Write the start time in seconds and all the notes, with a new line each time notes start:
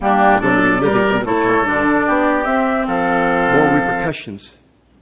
0.01 G3 A#3 D4 G4
0.39 F#3 D4 A4 D5
0.78 G3 G4 A#4
1.24 A3 E4 A4 C#5
1.64 D3 D4 D5
2.06 B3 G4
2.44 C4 E5
2.87 F3 A4 F5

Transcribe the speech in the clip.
are going to be living under the poverty level. More repercussions